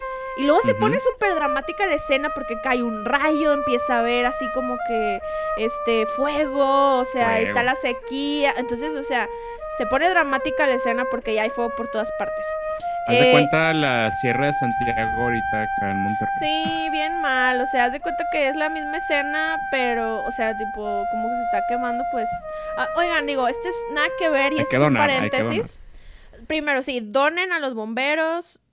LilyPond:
\new Staff \with { instrumentName = "flute" } { \time 4/4 \tempo 4 = 75 c''4. d''8 dis''2 | d''4 dis''4 f''8 dis''8 d''4 | c''2 ais'2 | dis''8 cis''8 c''4 cis''4 dis''4 |
f''4 g''2.~ | g''2~ g''8 f''8 g''4~ | g''2 f''2 | dis''4 ais'4 c''4 cis''4 | }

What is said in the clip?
y luego se pone súper dramática la escena porque cae un rayo, empieza a ver así como que este fuego, o sea, está la sequía. Entonces, o sea, se pone dramática la escena porque ya hay fuego por todas partes. Haz de cuenta la Sierra de Santiago ahorita acá en Monterrey. Sí, bien mal. O sea, haz de cuenta que es la misma escena, pero, o sea, tipo, como que se está quemando, pues. Ah, oigan, digo, este es nada que ver y es un paréntesis. Primero, sí, donen a los bomberos.